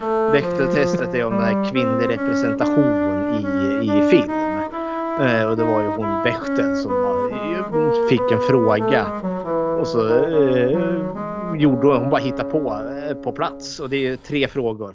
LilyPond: \new Staff \with { instrumentName = "bassoon" } { \time 4/4 \tempo 4 = 140 a4 f2 g4 | c'4 cis'4 d'2 | cis'4 d'4 dis'4 e'4~ | e'4 dis'4 e'4 cis'4 |
b4 gis4 ais4 b4~ | b8 a8 gis8 fis8 e4. dis8 | cis4 fis4 gis4 cis4~ | cis1 | }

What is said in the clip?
Bechteltestet är om den här kvinnlig representation i, i film. Eh, och det var ju hon Bechtel, som bara eh, fick en fråga. Och så eh, gjorde hon, hon bara hittade på eh, på plats. Och det är tre frågor.